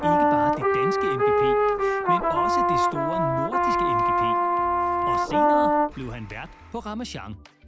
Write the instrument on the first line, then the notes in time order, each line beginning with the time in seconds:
trombone
0.00 D4
0.61 G4
1.18 G#4
1.78 G4
2.05 F4
2.22 E4
2.34 F4
2.93 E4
3.52 F4
5.31 D4